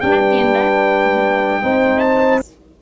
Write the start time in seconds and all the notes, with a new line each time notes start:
0.00 G3 D4 B4 G5
1.62 C4 D#4 C5
1.99 A5